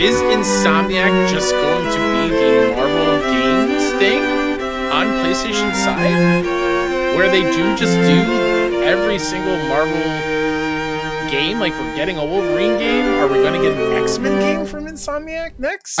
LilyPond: <<
  \new Staff \with { instrumentName = "violin" } { \time 4/4 \tempo 4 = 131 b'2 cis''4 d''4 | e''4 c''4 d''4 e''4 | g''2 e''2 | f''4 gis''4 g''2~ |
g''4 f''2 d''4 | g''1~ | g''2. d''4 | f''4 dis''2 d''4 | }
  \new Staff \with { instrumentName = "violin" } { \time 4/4 fis'4 b'4 ais'4 b'4~ | b'4 a'4 g'2~ | g'1 | gis'8 ais'8 c''4 cis''4 c''4~ |
c''8 ais'8 a'4 c''4 ais'4~ | ais'1~ | ais'1 | gis'8 g'4. fis'4 g'4 | }
  \new Staff \with { instrumentName = "viola" } { \time 4/4 d'2 fis'2 | e'2 d'4 c'4 | d'8 c'8 d'4 c'2~ | c'4 f'2. |
e'4 c'4 f'2 | dis'1~ | dis'2. f'4 | d'4 g4 a4 b4 | }
  \new Staff \with { instrumentName = "cello" } { \time 4/4 b4 g4 fis4 b4 | gis4 a4 b4 c'4 | b2 c'2 | gis8 g8 f4 ais4 c'4~ |
c'4 f4 a4 ais4 | dis1~ | dis2. ais4 | b4 c'4 c4 g4 | }
>>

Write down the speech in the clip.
is Insomniac just going to be the Marvel games thing on PlayStation side? Where they do just do every single Marvel game? Like we're getting a Wolverine game. Are we gonna get an X-Men game from Insomniac next?